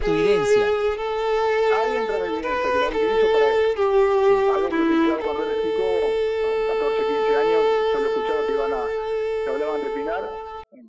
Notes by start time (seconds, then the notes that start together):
0.01 G#4
0.97 A4
2.42 B4
2.93 A4
3.76 G4
4.70 E4
5.20 A4